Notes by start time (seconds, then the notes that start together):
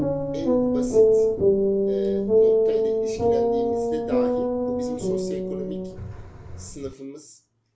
0.00 C#4
0.45 B3
0.92 A3
1.39 G3
2.27 A3
3.19 A#3
4.10 B3
5.01 F#3